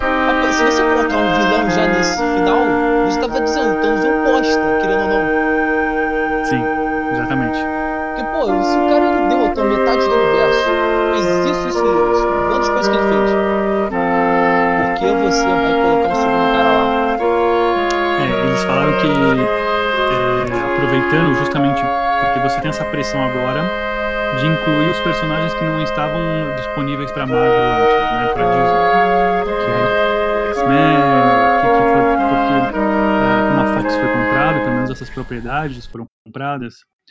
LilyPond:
<<
  \new Staff \with { instrumentName = "flute" } { \time 4/4 \tempo 4 = 55 dis''4 f''2 g''4~ | g''2.~ g''8. f''16~ | f''8. dis''2 d''4 dis''16~ | dis''8. f''2.~ f''16~ |
f''8. dis''2 cis''4 f''16~ | f''8. dis''2.~ dis''16~ | dis''4 fis''4 f''4 dis''4 | f''2 dis''4 c''4 | }
  \new Staff \with { instrumentName = "oboe" } { \time 4/4 g'4 c''8 gis'8 ais'2~ | ais'1~ | ais'8. c''2 ais'4~ ais'16~ | ais'8. a'4 ais'4 c''4 cis''16~ |
cis''4~ cis''16 c''16 ais'16 c''4 gis'4 cis''16~ | cis''8. c''2.~ c''16~ | c''4 dis''4 cis''4 c''4 | cis''4. c''8 ais'4 gis'4 | }
  \new Staff \with { instrumentName = "clarinet" } { \time 4/4 dis'2 d'4 dis'4~ | dis'2.~ dis'8. f'16~ | f'8. g'4 f'2 g'16~ | g'8. c'4 cis'4 c'4 f'16~ |
f'8. ais'4 gis'8 fis'8 f'4 gis'16~ | gis'1~ | gis'4 ais'4 gis'2~ | gis'4 cis'4 dis'2 | }
  \new Staff \with { instrumentName = "bassoon" } { \time 4/4 c'8 ais8 gis8 f8 ais4 dis4~ | dis2~ dis8. dis'4 d'16~ | d'8. c'8 ais8 a8 f8 ais8 gis8 g16~ | g8. f4 ais4 a4 ais16~ |
ais16 gis8 fis4 gis4 cis4~ cis16~ | cis8. gis2.~ gis16~ | gis4 dis4 f8 fis8 gis4 | cis'8 c'8 ais8 gis8 g4 gis4 | }
>>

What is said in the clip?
Se você colocar um vilão já nesse final, você tava dizendo, o Thanos é um bosta, querendo ou não. sim, exatamente. Porque, pô, se o cara ele derrotou metade do universo, fez isso, isso e isso, um bando de coisas que ele fez. Por que você vai colocar um segundo cara lá? É, eles falaram que é, aproveitando justamente porque você tem essa pressão agora de incluir os personagens que não estavam disponíveis para Marvel antes, né, para Disney, que Uhum. eram o X-Men, o que que for, porque ah, como a Fox foi comprada, pelo menos essas propriedades foram compradas,